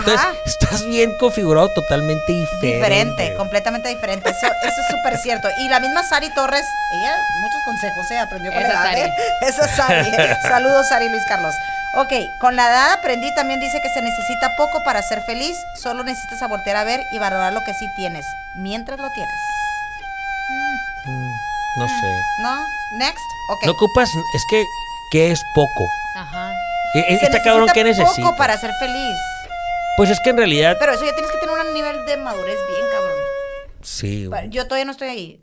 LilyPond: \new Staff \with { instrumentName = "violin" } { \time 4/4 \tempo 4 = 57 dis''1 | f''4 g''4 gis''2 | g''8 f''8 g''2. | f''2. g''4~ |
g''2 gis''4 g''4 | gis''2 ais''2 | gis''4 f''2 fis''4 | f''4 dis''4.~ dis''16 cis''4~ cis''16 | }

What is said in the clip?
entonces, estás bien configurado totalmente diferente. Diferente, completamente diferente. Eso, eso es súper cierto. Y la misma Sari Torres. Ella, muchos consejos, se aprendió con Esa la edad. Sari. ¿eh? Esa es Sari. ¿eh? Saludos, Sari Luis Carlos. Ok, con la edad aprendí también dice que se necesita poco para ser feliz. Solo necesitas a voltear a ver y valorar lo que sí tienes, mientras lo tienes. No sé. ¿No? Next. Ok. No ocupas, es que, ¿qué es poco? Ajá. E- e- Se Está cabrón, ¿qué necesita necesitas? poco para ser feliz. Pues es que en realidad, Pero eso ya tienes que tener un nivel de madurez bien cabrón. sí, güey. Yo todavía no estoy ahí.